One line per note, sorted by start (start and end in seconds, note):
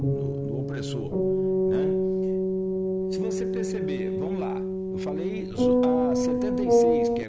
0.00 1.11 C#3
1.12 5.56 F#3
5.57 6.66 B3
6.66 7.21 A#3